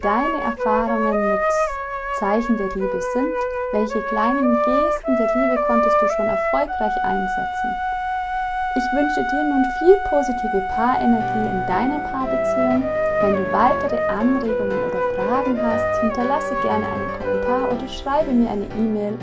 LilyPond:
\new Staff \with { instrumentName = "flute" } { \time 4/4 \tempo 4 = 108 cis''4 b'8 cis''8 dis''4 cis''4~ | cis''4 b'2 cis''4 | d''4 e''4 d''4 e''4 | fis''1~ |
fis''1~ | fis''2 e''4 dis''4 | cis''4 dis''8 cis''8 b'2 | dis''4 cis''2 b'4 | }